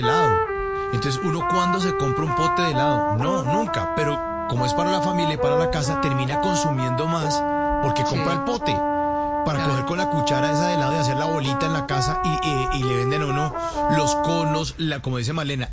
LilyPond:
\new Staff \with { instrumentName = "trombone" } { \time 4/4 \tempo 4 = 131 a'4 g'2 f'4 | g'4 f'4 d'4 c'8 d'8 | e'2 d'4.~ d'16 b16~ | b8. cis'4 d'4 e'4 d'16~ |
d'4.~ d'16 cis'4 d'4~ d'16~ | d'8. cis'4 d'2~ d'16~ | d'4 cis'4 fis'2 | g'4 fis'8 e'8 d'2 | }